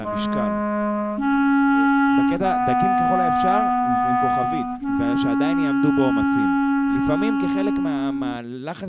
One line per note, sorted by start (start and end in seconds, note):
0.00 1.18 G#3
1.18 2.38 C#4
2.39 4.79 B3
4.79 8.36 C#4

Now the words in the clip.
המשקל. אה, בקטע דקים ככל האפשר עם, עם כוכבית, ושעדיין יעמדו בעומסים. לפעמים כחלק מה, מהלחץ